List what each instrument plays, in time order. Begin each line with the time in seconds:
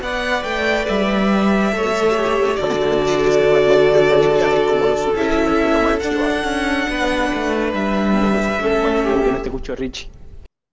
0.00 cello B3, viola B4, violin D5 F#5
0.43 cello A3, violin G5
0.88 cello G3, violin E5
1.72 cello A3, viola A4, violin C#5
2.16 viola G4
2.56 cello D3, viola F#4, violin A4 D5
5.14 cello C#4, viola E4, violin E5
5.99 viola D4, cello D4, violin F#5
6.44 cello C#4
6.89 cello B3, violin B4
7.33 cello A3
7.73 cello G3, violin E5
8.58 cello A3, viola C#4, violin A4
9.03 violin G4